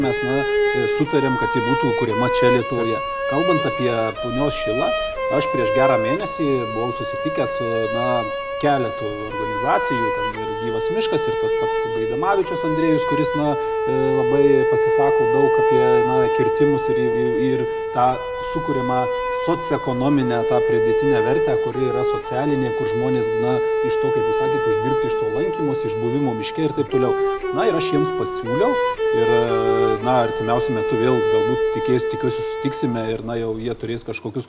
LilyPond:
\new Staff \with { instrumentName = "violin" } { \time 4/4 \tempo 4 = 58 gis'4 ais'4 b'8 cis''4. | dis''4 c''4 cis''2~ | cis''4 b'4 a'2 | b'4 a'2.~ |
a'4. b'2 a'8~ | a'4 gis'8 a'2~ a'8~ | a'2 g'8 fis'4 b'8 | a'8 g'8 a'2. | }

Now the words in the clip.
mes, na, sutarėm, kad ji būtų kuriama čia Lietuvoje. Taip. Kalbant apie punios šilą, Aš prieš gerą mėnesį buvau susitikęs su na, keletų organizacijų, ten ir gyvas miškas, ir tas pats Gaidamavičius Andrėjus, kuris na, e, labai pasisako daug apie na, kirtimus ir, ir, tą sukūrimą socioekonominę tą pridėtinę vertę, kuri yra socialinė, kur žmonės, na, iš to, kaip jūs sakėte, uždirbti iš to lankymus, iš buvimo miške ir taip toliau. Na ir aš jiems pasiūliau ir, na, artimiausiu metu vėl galbūt tikės, tikiuosi sutiksime ir, na, jau jie turės kažkokius